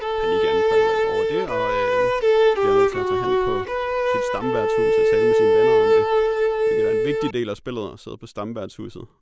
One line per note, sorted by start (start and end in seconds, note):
0.00 1.46 A4
1.48 2.21 B4
2.21 2.55 A4
2.55 2.92 G4
2.92 3.66 F#4
3.67 4.40 B4
4.40 7.31 A4